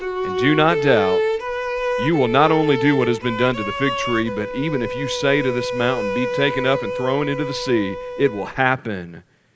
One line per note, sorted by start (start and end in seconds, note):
0.00 0.69 F#4
0.69 1.39 A4
1.39 2.11 B4
2.12 3.19 A4
3.21 3.53 B4
3.53 4.24 C#5
4.24 8.53 B4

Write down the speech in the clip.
and do not doubt, you will not only do what has been done to the fig tree, but even if you say to this mountain, Be taken up and thrown into the sea, it will happen.